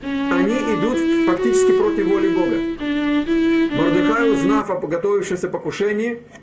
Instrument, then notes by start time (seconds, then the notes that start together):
viola
0.02 C#4
0.47 D4
0.93 E4
1.37 F#4
1.84 E4
2.79 D4
3.26 E4
3.69 D4
4.15 C#4